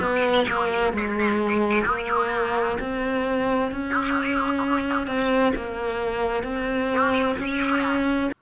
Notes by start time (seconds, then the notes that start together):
0.00 B3
0.47 A#3
0.93 G#3
1.85 A#3
2.79 C4
3.71 C#4
5.06 C4
5.55 A#3
6.43 C4
7.38 C#4